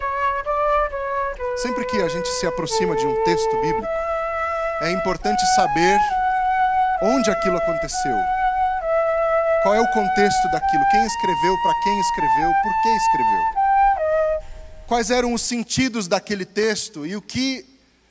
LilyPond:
\new Staff \with { instrumentName = "flute" } { \time 4/4 \tempo 4 = 133 cis''4 d''4 cis''4 b'4~ | b'2 a'2~ | a'8 e''2. fis''8~ | fis''8 gis''4 fis''2 e''8~ |
e''4. fis''2 e''8~ | e''4. fis''2 g''8~ | g''8 ais''2~ ais''8 a''8 g''8 | a''2 g''4 dis''4 | }